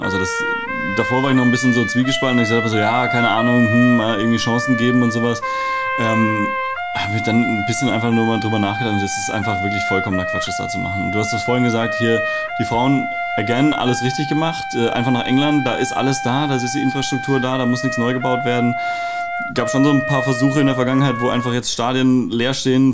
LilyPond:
\new Staff \with { instrumentName = "trumpet" } { \time 4/4 \tempo 4 = 89 ais'4 c''4 d''4 e''4 | f''4 dis''4 d''2 | c''2 f''2 | g''2 f''4 dis''8 f''8~ |
f''4. dis''4 f''4.~ | f''8 g''2.~ g''8~ | g''2 dis''4 f''4~ | f''4 dis''2 cis''4 | }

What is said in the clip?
Also das, davor war ich noch ein bisschen so zwiegespalten und ich sagte so, ja, keine Ahnung, hm, mal irgendwie Chancen geben und sowas. Ähm, habe ich dann ein bisschen einfach nur mal drüber nachgedacht das ist einfach wirklich vollkommener Quatsch, das da zu machen. Du hast es vorhin gesagt, hier, die Frauen, again, alles richtig gemacht, äh, einfach nach England, da ist alles da, da ist die Infrastruktur da, da muss nichts neu gebaut werden. Gab schon so ein paar Versuche in der Vergangenheit, wo einfach jetzt Stadien leer stehen,